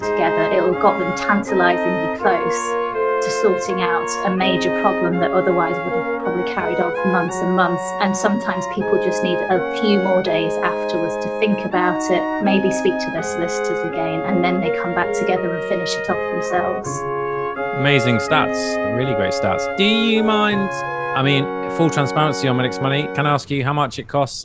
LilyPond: <<
  \new Staff \with { instrumentName = "trumpet" } { \time 4/4 \tempo 4 = 82 c''4 f''4 dis''4 cis''4 | c''4 cis''4 dis''4 f''4~ | f''8 fis''4 gis''8 ais''2 | gis''4 fis''4 gis''2 |
ais''4 gis''4 fis''4 f''4~ | f''4 dis''2 cis''4 | f''4 dis''4 f''4. fis''8 | gis''4 fis''2. | }
  \new Staff \with { instrumentName = "horn" } { \time 4/4 gis'2 a'4 ais'4 | c''4 ais'4 gis'2 | ais'4 b'4 cis''2 | c''4 cis''4 c''2 |
dis''2 c''4 cis''4~ | cis''2 c''4 gis'4 | cis''4 dis''4 cis''4 gis'4 | cis''8 b'8 ais'2. | }
  \new Staff \with { instrumentName = "trombone" } { \time 4/4 dis'4 cis'4 dis'4 f'4~ | f'2 dis'4 cis'4~ | cis'4 dis'8 f'8 fis'4. f'8 | dis'4 cis'4 dis'2 |
fis'4 dis'4 gis'2 | ais'2 gis'8 fis'8 f'4 | gis'2. cis'8 dis'8 | f'4 cis'2. | }
  \new Staff \with { instrumentName = "tuba" } { \time 4/4 gis4 cis'4 c'4 ais4 | a4 ais4 c'4 cis'4 | ais4 gis4 fis2 | gis4 ais4 gis2 |
dis'4 c'4 gis4 cis'8 c'8 | ais8 gis8 fis4 gis4 cis4 | cis'4 c'4 cis'2 | cis4 fis2. | }
>>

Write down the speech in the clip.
together, it'll have got them tantalizingly close to sorting out a major problem that otherwise would have probably carried on for months and months. And sometimes people just need a few more days afterwards to think about it, maybe speak to their solicitors again, and then they come back together and finish it off themselves. Amazing stats, really great stats. Do you mind? I mean, full transparency on Medics Money. Can I ask you how much it costs?